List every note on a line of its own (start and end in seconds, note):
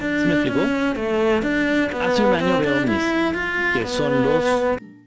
0.00 0.48 D4
0.48 0.95 C#4
0.95 1.42 A3
1.42 1.90 D4
1.92 2.39 B3
2.39 2.63 C4
2.64 2.87 D4
2.87 3.34 E4
3.34 3.82 F4
3.82 4.78 B3